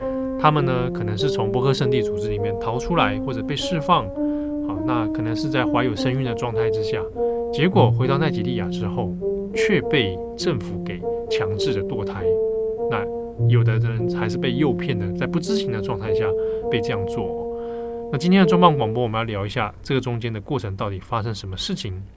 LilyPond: \new Staff \with { instrumentName = "tuba" } { \time 4/4 \tempo 4 = 101 c'4 f4 g4 gis4 | ais4 c'4 cis'4 d'4 | dis'4. d'8 c'8 ais8 a4 | ais4 ais,8 f2 g8 |
a8 ais4 f4 ais8 a8 g8~ | g8 a4 ais4 ais,4 f8~ | f2 g4 a4 | ais2. a4 | }